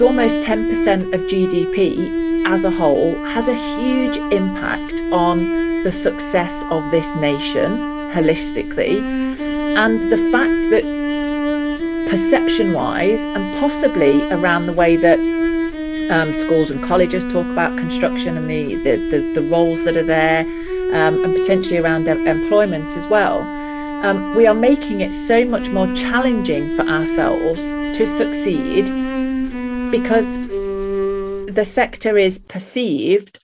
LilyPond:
\new Staff \with { instrumentName = "viola" } { \time 4/4 \tempo 4 = 61 d'8 e'8 fis'4 e'4 d'4~ | d'4 e'4 d'2~ | d'4 c'8 d'8 e'4 d'4 | e'4 d'2 e'4 |
dis'4 b2 e'4~ | e'4 fis'4 e'4 d'4~ | d'2 b4 e'4 | d'4 c'4 b4 g4 | }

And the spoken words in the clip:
almost 10% of GDP as a whole, has a huge impact on the success of this nation holistically. Mm. And the fact that perception wise, and possibly around the way that um, schools and colleges talk about construction and the the the, the roles that are there, um, and potentially around employment as well um, we are making it so much more challenging for ourselves to succeed because the sector is perceived